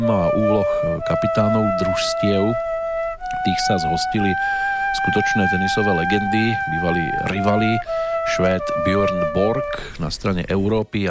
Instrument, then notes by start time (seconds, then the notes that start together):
flute
0.00 D5
0.97 E5
3.17 F#5
4.15 G5
7.34 F5
7.85 E5
8.58 D5